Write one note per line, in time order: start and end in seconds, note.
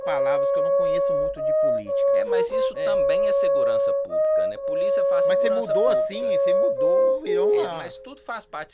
0.00 1.35 C#5
1.36 1.81 D#5
1.85 2.26 C#5
2.26 2.49 A#4
2.50 2.72 C5
2.73 4.09 C#5
4.09 4.54 D#5
4.54 5.65 C#5
5.65 6.10 D#5
6.12 6.75 C#5
6.75 7.21 C5
7.24 7.69 G#4